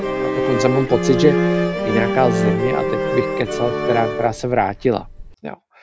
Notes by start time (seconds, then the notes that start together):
0.00 C3 D#4 G4 C5
0.87 F3 F4 G#4 D5
1.73 G3 A#3 G4
2.16 F3 A3
2.57 D#3 G3 C5
3.45 D3 A3 F#4 D5